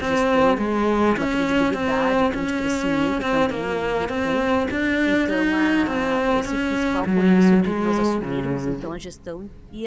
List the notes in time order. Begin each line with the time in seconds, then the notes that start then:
0.00 C4
0.57 G#3
1.16 C#4
1.73 C4
2.34 C#4
3.21 C4
3.49 A#3
4.08 C4
4.71 D4
5.29 D#4
5.86 C4
6.44 C#4
7.05 F#3
7.65 G#3
8.21 C#3